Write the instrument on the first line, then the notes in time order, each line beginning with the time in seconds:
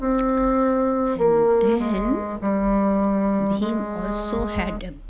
bassoon
0.00 C4
1.17 A#3
1.78 G#3
2.41 G3
3.60 G#3